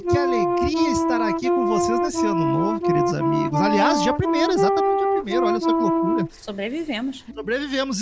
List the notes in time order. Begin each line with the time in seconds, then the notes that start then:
0.00 F4
0.69 E4
1.39 F4
2.10 E4
2.78 F4
3.15 E4
3.49 D4
4.20 E4
4.52 G4
5.27 F4
5.58 E4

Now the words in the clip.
Que alegria estar aqui com vocês nesse ano novo, queridos amigos. Aliás, dia primeiro, exatamente dia primeiro. Olha só que loucura. Sobrevivemos. Sobrevivemos.